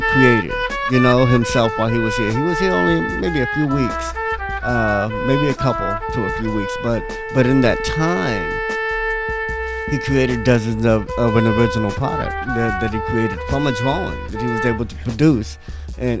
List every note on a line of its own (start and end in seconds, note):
0.00 0.44 A4
0.48 0.69 B4
0.69 0.91 C#5
0.91 1.15 D5
1.16 1.40 C#5
1.41 1.62 B4
1.62 1.85 A4
1.87 2.33 B4
2.33 3.23 A4
3.23 3.67 G#4
3.67 4.13 E4
4.14 4.37 A4
4.38 4.60 G4
4.60 5.07 F#4
5.09 5.55 B4
5.56 6.00 E4
6.00 6.43 A4
6.43 6.90 B4
6.93 11.07 A4
11.07 11.99 B4
12.02 12.23 A4
12.23 12.46 G4
12.46 12.91 F#4
12.91 13.36 A4
13.36 14.28 B4
14.34 14.80 A4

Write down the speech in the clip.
created, you know, himself while he was here. He was here only maybe a few weeks, uh, maybe a couple to a few weeks, but but in that time, he created dozens of, of an original product that, that he created from a drawing that he was able to produce and,